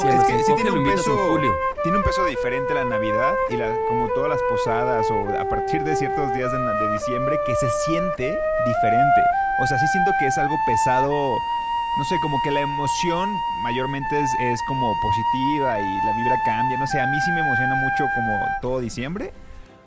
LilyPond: \new Staff \with { instrumentName = "flute" } { \time 4/4 \tempo 4 = 103 g'8 a'8 b'4 c''4 d''8 c''8 | b'4 c''4 a'4 b'4 | a'4 g'2 dis''4 | d''2 dis''4 f''4 |
g''2 a''4 ais''4~ | ais''1 | a''4 ais''2 a''4~ | a''4 g''2. | }